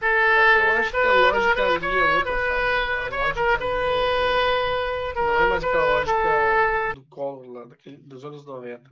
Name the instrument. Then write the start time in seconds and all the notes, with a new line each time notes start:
oboe
0.01 A4
0.93 B4
1.33 A#4
1.55 B4
1.81 C#5
2.25 B4
3.11 C#5
3.35 A#4
3.60 B4
5.15 A#4
5.62 B4
6.06 A4